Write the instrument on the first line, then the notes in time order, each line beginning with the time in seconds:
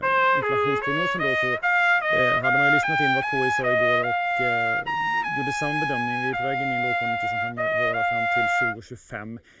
trumpet
0.01 C5
0.42 G#4
0.81 C#5
1.18 D#5
1.62 F5
2.01 D#5
2.43 F5
2.82 G5
3.22 G#5
3.63 D#5
4.03 F5
4.85 A#5
5.23 G#5
6.33 F5
7.56 D#5
7.93 F5